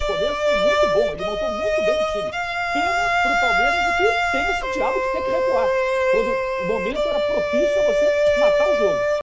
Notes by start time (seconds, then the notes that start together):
0.00 D5
1.19 D#5
2.31 F5
4.62 C5
6.95 D5